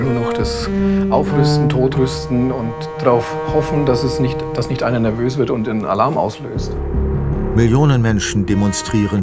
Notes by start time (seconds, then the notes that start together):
0.04 A#3
0.64 G3
1.29 D3
1.94 D#3
8.52 D#4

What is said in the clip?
nur noch das Aufrüsten, Totrüsten und darauf hoffen, dass, es nicht, dass nicht einer nervös wird und den Alarm auslöst. Millionen Menschen demonstrieren